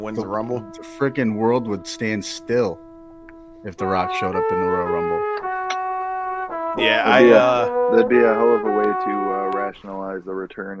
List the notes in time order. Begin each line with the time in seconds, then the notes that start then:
0.00 E4
3.78 F#4
4.32 A4
4.85 G#4
5.42 F#4
6.50 E4
6.79 D#4
7.01 C#4
7.57 B3
8.11 G#4
8.65 F#4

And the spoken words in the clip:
wins the Rumble. The freaking world would stand still if The Rock showed up in the Royal Rumble. Yeah, That'd I be a- uh, That'd be a hell of a way to uh, rationalize the return